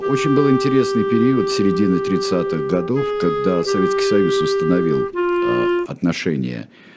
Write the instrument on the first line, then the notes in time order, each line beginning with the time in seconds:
clarinet
0.00 G4
2.93 G#4
3.65 G4
5.13 F4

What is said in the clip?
очень был интересный период середины 30-х годов, когда Советский Союз установил э, отношения,